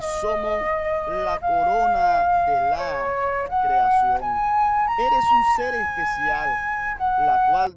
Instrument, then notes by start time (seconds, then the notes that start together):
flute
0.00 D#5
1.40 F5
2.77 C#5
3.48 F#5
4.20 G#5
4.87 A#5
5.57 G#5
6.97 F#5